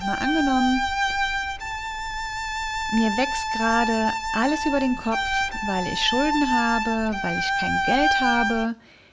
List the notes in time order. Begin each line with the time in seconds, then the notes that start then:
0.00 G5
1.60 A5
5.11 G5
5.51 A5
7.12 G5